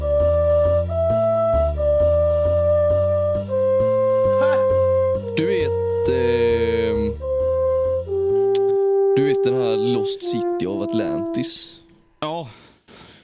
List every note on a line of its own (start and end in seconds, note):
0.00 0.87 D5
0.88 1.75 E5
1.76 3.48 D5
3.48 5.22 C5
5.23 7.18 A#4
7.20 8.06 C5
8.06 10.21 G4
10.21 10.64 F4
10.64 11.51 E4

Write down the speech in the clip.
Du vet... ehm, du vet den här Lost City of Atlantis? Ja.